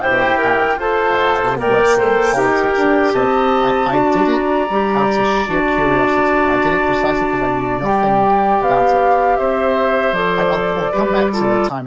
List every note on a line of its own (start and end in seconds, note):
0.00 0.76 E4
0.00 0.79 G4
0.00 0.37 C5
0.00 0.78 G5
0.37 0.76 A#4
0.76 1.54 F4
0.76 1.57 A4
0.76 1.57 C5
0.76 1.57 A5
1.57 2.36 A#3
1.57 1.96 A#4
1.57 1.97 D5
1.57 3.13 G5
1.97 2.35 A4
1.97 2.34 C5
2.34 2.75 D#4
2.34 3.88 G4
2.34 3.12 A#4
2.76 3.14 D4
3.13 3.91 C4
3.13 3.92 D#5
3.13 4.30 A5
3.88 4.69 D4
3.88 4.66 F#4
3.88 9.38 D5
4.30 5.47 A#5
4.69 5.47 G3
4.69 5.46 G4
5.46 7.81 D4
5.46 7.80 F#4
5.46 7.81 A5
7.81 8.59 G3
7.81 10.14 G4
7.81 8.62 G5
8.60 9.37 B3
8.60 9.36 F5
9.36 10.12 C4
9.36 10.91 C5
9.36 10.13 E5
10.12 10.89 F3
10.12 10.92 A4
10.12 11.69 D5
10.91 11.69 G3
10.91 11.32 G4
10.91 11.30 B4
11.32 11.69 F4
11.32 11.69 A4